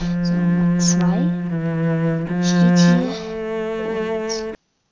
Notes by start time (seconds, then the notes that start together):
0.00 F3
1.50 E3
2.29 F3
3.02 A3